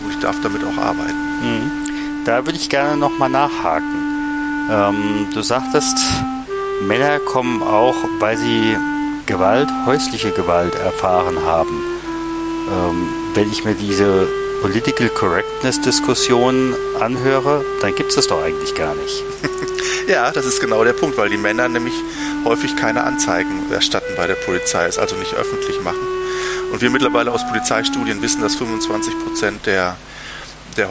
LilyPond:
\new Staff \with { instrumentName = "clarinet" } { \time 4/4 \tempo 4 = 65 d'2. e'4 | d'2 c'4 g'4 | e'4 d'4 c'4 a'4 | g'8 f'8 e'2 g'4 |
a'4 d'8 g'4 fis'8 g'4~ | g'4 fis'4 g'4 e'4 | d'2 b'4 a'8 g'8 | fis'4 d'8 b8 cis'8 d'8 e'4 | }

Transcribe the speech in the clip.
und ich darf damit auch arbeiten. Mhm. Da würde ich gerne nochmal nachhaken. Ähm, du sagtest, Männer kommen auch, weil sie Gewalt, häusliche Gewalt erfahren haben. Ähm, wenn ich mir diese Political Correctness Diskussion anhöre, dann gibt es das doch eigentlich gar nicht. ja, das ist genau der Punkt, weil die Männer nämlich häufig keine Anzeigen erstatten bei der Polizei, es also nicht öffentlich machen. Und wir mittlerweile aus Polizeistudien wissen, dass 25 Prozent der der